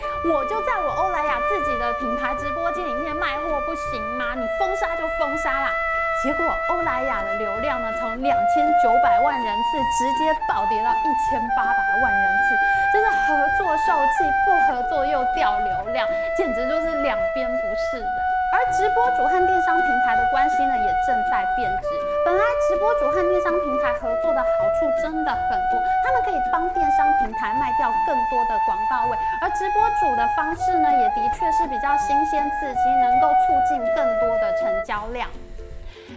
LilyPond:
\new Staff \with { instrumentName = "flute" } { \time 4/4 \tempo 4 = 55 d''1 | e''2.~ e''8 f''8~ | f''8 ais''4 a''4 g''4.~ | g''8 a''8 g''8 fis''4 e''4.~ |
e''8 fis''2.~ fis''8 | d''2 e''4 fis''4~ | fis''8 g''8 a''2 gis''4 | fis''8 gis''16 a''16 gis''4 fis''4 e''4 | }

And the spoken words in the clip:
我就在我欧莱雅自己的品牌直播间里面卖货，不行吗？你封杀就封杀啦。结果欧莱雅的流量呢，从两千九百万人次直接暴跌到一千八百万人次，真是合作受气，不合作又掉流量，简直就是两边不是。是人，而直播主和电商平台的关系呢，也正在变质。本来直播主和电商平台合作的好处真的很多，他们可以帮电商平台卖掉更多的广告位，而直播主的方式呢，也的确是比较新鲜刺激，能够促进更多的成交量。